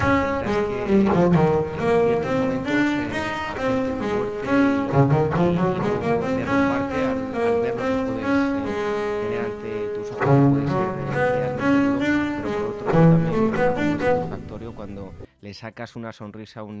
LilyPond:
\new Staff \with { instrumentName = "double bass" } { \time 4/4 \tempo 4 = 135 cis'4 gis4 g8 f8 dis4 | ais4 c'4 d'4 dis'4 | c'4 gis4 cis'4 cis8 dis8 | f8 fis8 gis8 ais8 c'8 cis'4 c'8~ |
c'8 ais4 c'4 cis'4 gis8~ | gis2. cis4 | fis4 b4 cis'4 d'4 | gis4 e4 a8 b8 d'8 b8 | }